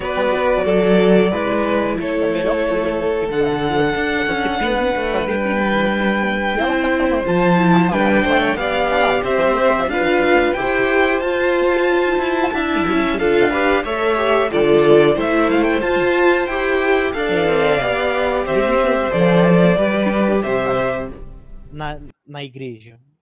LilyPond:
<<
  \new Staff \with { instrumentName = "violin" } { \time 4/4 \tempo 4 = 91 d''2. cis''4~ | cis''4 fis''2. | g''2. a''4 | g''4 f''4 e''4 f''4 |
g''4 a''2. | f''4 e''4 d''4 e''8 f''16 g''16 | a''4 g''4 f''2 | e''4 d''2 e''4 | }
  \new Staff \with { instrumentName = "violin" } { \time 4/4 b'4 a'4 b'4 a'4~ | a'2. b'4~ | b'2 c''2 | b'8 c''16 cis''16 d''4 c''4 b'4 |
c''2. e''4 | a'8 b'8 cis''4 a'4 c''4~ | c''2 d''2 | c''2 b'4 c''4 | }
  \new Staff \with { instrumentName = "viola" } { \time 4/4 fis'2 e'2~ | e'4 d'2.~ | d'2 e'4 f'8 e'8 | d'4 g'2 f'4 |
g'4 f'2 e'4 | f'8 g'8 a'8 g'8 f'4 e'4 | f'4 g'4 a'4 g'4~ | g'4 a'4 g'2 | }
  \new Staff \with { instrumentName = "cello" } { \time 4/4 b4 fis4 gis4 a4~ | a4 d4 d'8 cis'8 b8 a8 | g2 c'4 f4 | g8 a8 b4 c'4 d'4 |
e'4 f'4. e'8 d'8 cis'8 | d'4 a4 d4 a4 | f'4 e'4 d'8 c'8 b4 | c'4 f4 g4 c4 | }
>>